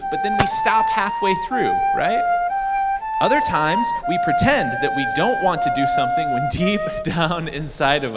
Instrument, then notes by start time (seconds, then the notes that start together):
flute
0.00 G5
0.49 A5
0.98 A#5
1.50 G5
2.00 F5
2.49 G5
3.00 A5
3.50 A#5
4.02 F5
4.55 G5
5.53 F5
6.57 D#5